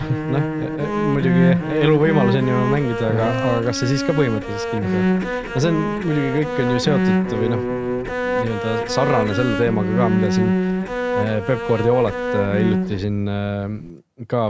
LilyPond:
\new Staff \with { instrumentName = "cello" } { \time 4/4 \tempo 4 = 149 dis2 gis4 f4 | dis4 g4 gis4 ais4 | c'4 cis'2 ais4 | fis4 b8 ais8 gis4 ais4 |
b4 fis4 b,2 | b4 ais4 b4 cis'4 | fis2. b4 | ais2 b4 fis4 | }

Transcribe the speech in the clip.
noh, muidugi eluvõimalus on ju mängida, aga, aga kas sa siis ka põhimõtteliselt kinni pead? no see on muidugi, kõik on ju seotud või noh, nii-öelda sarnane selle teemaga ka, mida siin äh, Peep Guardiolat äh, hiljuti siin äh, ka